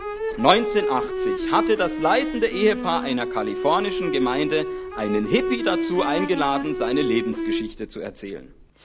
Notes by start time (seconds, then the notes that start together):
0.00 G#4
0.17 A4
0.39 G#4
1.08 F#4
1.39 E4
1.76 D#4
2.51 B3
3.17 F#4
4.91 G#4
5.24 F#4
5.58 E4
5.95 D4
6.30 C#4
6.63 F#4
7.35 E4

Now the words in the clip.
1980 hatte das leitende Ehepaar einer kalifornischen Gemeinde einen Hippie dazu eingeladen, seine Lebensgeschichte zu erzählen.